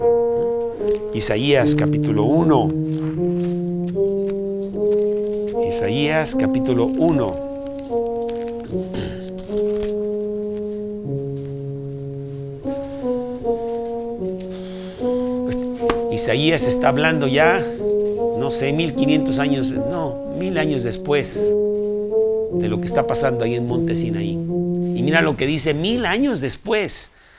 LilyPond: \new Staff \with { instrumentName = "tuba" } { \time 4/4 \tempo 4 = 76 ais4 gis4 d4 dis4 | f4 g4 gis4 ais4 | c'4 cis'4 ais4 fis4 | gis2 cis2 |
cis'8 b8 ais4 fis4 b4 | ais4 b4 ais8 gis8 ais4 | c'4 cis'4 fis4 gis4 | a8 f8 ais4 e4 f4 | }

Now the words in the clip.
¿Eh? Isaías capítulo 1. Isaías capítulo 1. Isaías está hablando ya, no sé, 1500 años, no, mil años después de lo que está pasando ahí en Monte Sinaí. Y mira lo que dice mil años después,